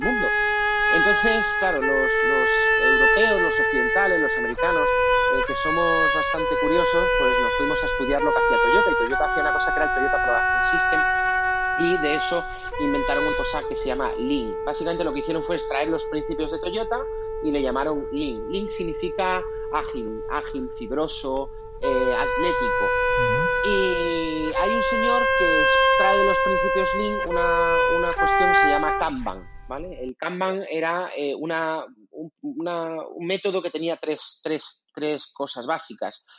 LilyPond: \new Staff \with { instrumentName = "oboe" } { \time 4/4 \tempo 4 = 66 gis'2 a'2~ | a'4 b'4 cis''4 b'4~ | b'4 ais'4 fis'2~ | fis'2 b'4 a'4~ |
a'1~ | a'1 | b'2. c''4~ | c''2 b'4 g'4 | }